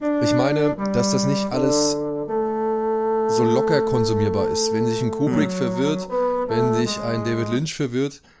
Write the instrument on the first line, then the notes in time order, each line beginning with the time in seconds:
bassoon
0.00 D4
0.77 G3
1.51 D3
2.26 A3
5.30 F#3
6.08 B3
6.47 A3
6.84 G#3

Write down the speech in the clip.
ich meine, dass das nicht alles so locker konsumierbar ist. Wenn sich ein Kubrick hm. verwirrt, wenn sich ein David Lynch verwirrt,